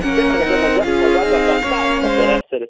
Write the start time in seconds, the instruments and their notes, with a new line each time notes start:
0.00 cello A#3, viola C#4, violin A#4 F#5
0.39 cello C4, viola D#4
0.80 cello C#4, viola F4, violin G#4 F5
1.22 cello C4, viola D#4
1.61 cello A#3, viola C#4, violin C#5
2.01 cello G#3, violin C5